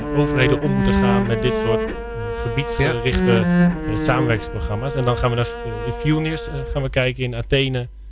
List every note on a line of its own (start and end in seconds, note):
0.00 0.62 D3
0.64 1.25 G3
1.26 1.88 A3
1.91 3.11 A#3
3.11 3.40 F#3
3.40 3.71 F3
3.72 4.34 D#3
4.37 6.84 A#3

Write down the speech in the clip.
overheden om moeten gaan met dit soort uh, gebiedsgerichte samenwerkingsprogramma's. En dan gaan we naar, in Vilnius gaan we kijken in Athene